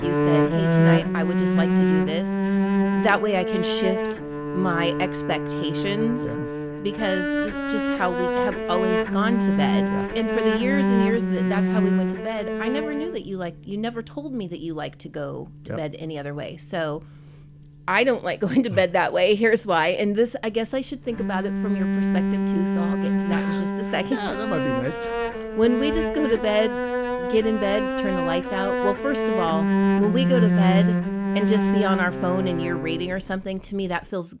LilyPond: \new Staff \with { instrumentName = "cello" } { \time 4/4 \tempo 4 = 58 d8 e8 fis4 g4 a4 | d2~ d8. d'8 cis'8 b16~ | b16 a8 g4 a8 g8 fis4 a16~ | a8. d2.~ d16~ |
d1~ | d8 g2. c'8 | ais8 a4 b4 c'4 b8 | a8 g8 f4 g4 c4 | }